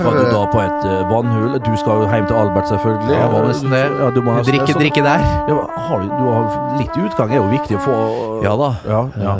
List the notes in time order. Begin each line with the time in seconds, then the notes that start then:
0.00 C4
0.39 D4
1.22 C#4
1.60 D4
3.63 G4
4.45 F#4
4.89 D4
5.67 E4
6.07 D4
6.86 E4
7.28 D4
7.71 C#4